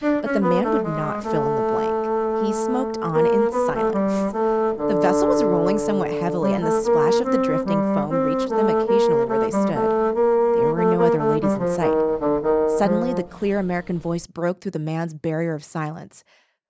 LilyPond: \new Staff \with { instrumentName = "bassoon" } { \time 4/4 \tempo 4 = 145 d'8 cis'8 b8 a8 gis4 a4~ | a2.~ a8 ais8~ | ais8 b8 a8 g4 a4 d8~ | d2.~ d8 g8 |
a8 ais4 c'4 g4 c'8~ | c'8 a4 ais4 a8 g8 a8~ | a8 ais4. a8 ais8 a8 g8 | f8 dis4 d8 dis4 f4 | }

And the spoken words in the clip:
but the man would not fill in the blank. He smoked on in silence. The vessel was rolling somewhat heavily, and the splash of the drifting foam reached them occasionally where they stood. There were no other ladies in sight. Suddenly, the clear American voice broke through the man's barrier of silence.